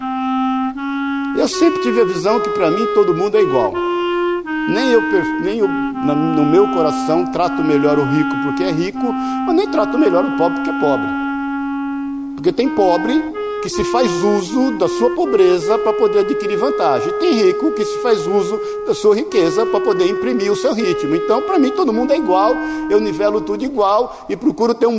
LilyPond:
\new Staff \with { instrumentName = "clarinet" } { \time 4/4 \tempo 4 = 81 c'4 cis'4 fis'4 gis'4~ | gis'8 fis'8 f'4 dis'4. cis'8 | c'2 cis'2 | c'4 cis'2.~ |
cis'4 dis'4 gis'8 f'4 dis'8 | f'8 g'8 gis'2.~ | gis'2 fis'2 | gis'4. dis'2~ dis'8 | }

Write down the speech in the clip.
Eu sempre tive a visão que para mim todo mundo é igual. Nem eu, nem eu, no meu coração, trato melhor o rico porque é rico, mas nem trato melhor o pobre porque é pobre. Porque tem pobre que se faz uso da sua pobreza para poder adquirir vantagem. Tem rico que se faz uso da sua riqueza para poder imprimir o seu ritmo. Então, para mim, todo mundo é igual, eu nivelo tudo igual e procuro ter um